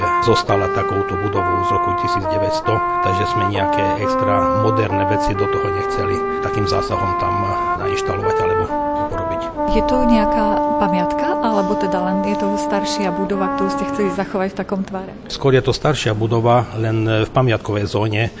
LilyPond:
\new Staff \with { instrumentName = "trombone" } { \time 4/4 \tempo 4 = 135 f'4 g'2 f'4~ | f'4 dis'4 f'2 | d'4 c'2 d'4 | g'2.~ g'8 f'8~ |
f'4. g'4 a'4 d'8~ | d'8 e'4 d'2~ d'8~ | d'1~ | d'2 cis'2 | }